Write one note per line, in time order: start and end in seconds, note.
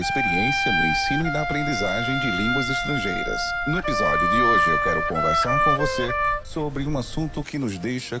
0.00 1.24 G5
1.24 3.82 F5
3.83 5.12 D5
5.14 5.46 E5
5.46 5.78 D5
5.78 6.07 C5
6.07 6.39 D5